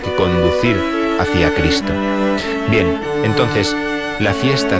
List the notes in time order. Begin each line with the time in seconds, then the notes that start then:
0.00 B3 F#4 B4 D5
0.62 C#4 E4 E5
0.91 A4
1.20 D4 F#5
1.52 C#4
1.79 G3 D4 B4 E5
2.41 A3 C#4 A4
3.00 D3 D4 F#5
3.62 D4
4.20 A3 C#4 C#5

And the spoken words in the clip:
que conducir hacia Cristo. Bien, entonces, la fiesta